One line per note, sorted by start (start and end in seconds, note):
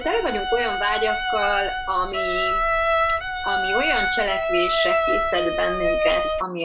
0.00 2.13 F#5
2.13 3.20 E5
3.20 4.27 F#5
4.28 5.34 E5
5.34 6.41 D#5